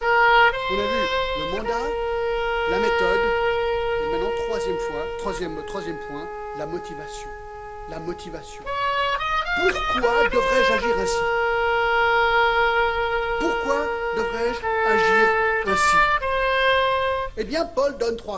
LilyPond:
\new Staff \with { instrumentName = "oboe" } { \time 4/4 \tempo 4 = 111 ais'4 c''2 ais'4~ | ais'1~ | ais'2 gis'2~ | gis'1 |
cis''4 dis''8 f''8 dis''8 ais'8 c''4 | ais'1~ | ais'2. a'4~ | a'4 d''4 c''2 | }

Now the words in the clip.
On a vu le mandat, la méthode, et maintenant, troisième fois, troisième, troisième point, la motivation. La motivation. Pourquoi devrais-je agir ainsi? Pourquoi devrais-je agir ainsi? Eh bien, Paul donne trois